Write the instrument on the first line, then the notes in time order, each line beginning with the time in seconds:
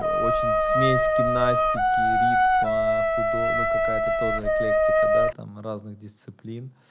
flute
0.00 D#5
1.76 F#5
2.64 E5
4.42 D#5